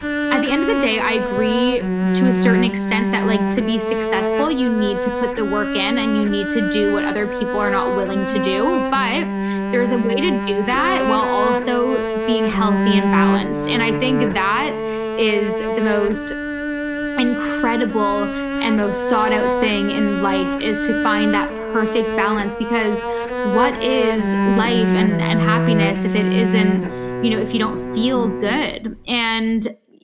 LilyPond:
\new Staff \with { instrumentName = "cello" } { \time 4/4 \tempo 4 = 67 d'8 cis'8 b4 fis4 g4 | a4 b4 cis'4 d'4 | b4 c'4 g2 | c'8 b8 a4 g4 d4 |
a2 d'2 | cis'4 b4 cis'4 d'4 | a4 ais4 b8 a8 g8 fis8 | e4 fis4 b,2 | }